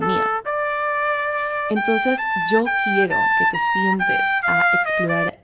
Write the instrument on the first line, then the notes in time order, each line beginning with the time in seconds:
trumpet
0.00 A4
0.45 D5
1.75 G5
2.18 A5
2.65 G5
3.09 A5
3.53 A#5
3.98 G5
4.42 F5
4.85 D#5
5.08 D5